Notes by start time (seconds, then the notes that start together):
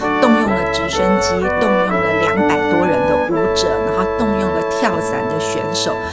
0.00 D4 F#4 A4 D5
0.47 C#4 E4 E5
0.91 B3 A4 C#5 F#5
1.18 A3
1.41 B3 F#4 B4 D5
1.88 C#4 E4 A4 E5
2.35 D4 F#5
2.82 B3 B4 G#5
3.28 A3 E4 C#5
3.34 A5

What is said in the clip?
动用了直升机，动用了两百多人的舞者，然后动用了跳伞的选手，